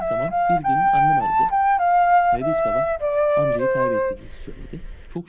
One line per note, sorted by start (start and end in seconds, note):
0.00 0.30 E5
0.30 0.59 F5
0.63 1.20 G5
1.20 1.50 A5
1.50 1.78 G5
1.78 2.38 F5
2.40 2.99 E5
2.99 3.58 D5
3.58 4.18 C5